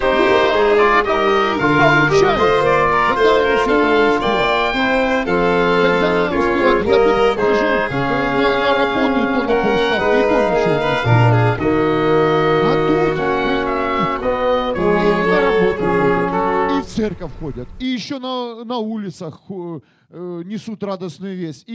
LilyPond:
<<
  \new Staff \with { instrumentName = "oboe" } { \time 4/4 \tempo 4 = 114 c''4. d''8 dis''4 f''4 | dis''4 d''4 c''4 f''4 | g''2 f''2 | cis''4 dis''4 c''4 f''4~ |
f''2 fis''4. f''8~ | f''2 dis''2~ | dis''4 fis''4 e''4 dis''4 | cis''2 gis'4 a'4 | }
  \new Staff \with { instrumentName = "violin" } { \time 4/4 g'4 gis'4 ais'2~ | ais'8 c''4 ais'8 c''8 ais'8 a'4 | d''4 c''4 a'2 | f'4 ais'4 gis'2~ |
gis'2 ais'4 b'4 | gis'8 b'8 ais'8 gis'8 fis'2~ | fis'1 | gis'4 a'4 gis'4 fis'4 | }
  \new Staff \with { instrumentName = "trombone" } { \time 4/4 dis'4. f'8 g'4 f'4 | g'8 f'2.~ f'8~ | f'4 e'4 c'2 | cis'8 c'8 ais4 dis'4 cis'4~ |
cis'2. dis'4~ | dis'4 d'4 ais2~ | ais4 cis'2 b4 | gis4 fis4 cis'2 | }
  \new Staff \with { instrumentName = "tuba" } { \time 4/4 c'8 ais8 gis4 g4 d4 | g8 a8 ais4 a4 d'4 | ais4 c'4 f2 | ais8 gis8 g4 gis4 cis4 |
cis'4 c'4 ais4 gis4 | ais4 ais,4 dis2~ | dis4 ais2 b4 | f4 fis4 f4 fis4 | }
>>